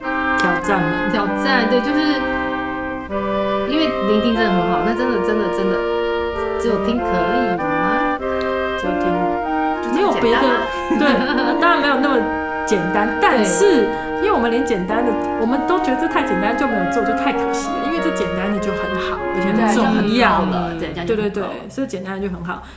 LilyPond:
<<
  \new Staff \with { instrumentName = "flute" } { \time 4/4 \tempo 4 = 97 c''2 b'4 c''4~ | c''4 d''4 dis''4 f''4 | d''2~ d''8. dis''8 f''8.~ | f''16 g''4 dis''4 f''4 g''8 gis''16~ |
gis''16 ais''4 gis''4 ais''4 g''8.~ | g''1 | gis''4 fis''4 gis''4 f''4 | fis''8 f''8 dis''2 cis''4 | }
  \new Staff \with { instrumentName = "oboe" } { \time 4/4 g'4 gis'4 g'2~ | g'4 b'4 c''2 | ais'2.~ ais'16 c''8.~ | c''16 d''4 c''4. ais'4~ ais'16~ |
ais'16 c''2 ais'4.~ ais'16~ | ais'1~ | ais'2 gis'2 | cis''2 c''4 gis'4 | }
  \new Staff \with { instrumentName = "clarinet" } { \time 4/4 dis'4 d'2 dis'4~ | dis'4 g'2 f'4~ | f'2~ f'16 g'4 f'8.~ | f'16 d'4 g'4 f'4 dis'8 f'16~ |
f'16 g'4 f'2 dis'8.~ | dis'1 | f'4 dis'2 cis'4~ | cis'4 ais'4 gis'8 fis'8 f'4 | }
  \new Staff \with { instrumentName = "bassoon" } { \time 4/4 c'4 f4 g4 c4~ | c4 g4 c'4 a4 | ais2~ ais16 a8 g8 a8.~ | a16 b4 c'4 d'4 dis'8.~ |
dis'16 e'4 f'4 d'4 dis'8.~ | dis'4~ dis'16 dis2~ dis8. | d'4 dis'4 c'4 cis'8 c'8 | ais8 gis8 fis4 gis4 cis4 | }
>>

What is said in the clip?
挑战们，挑战，对，就是因为聆听真的很好，那真的真的真的只有听可以吗？就听。没有别的，对，当然没有那么简单。但是，因为我们连简单的，我们都觉得这太简单就没有做，就太可惜了。因为这简单的就很好，而且很重要了。对对对对，所以简单的就很好。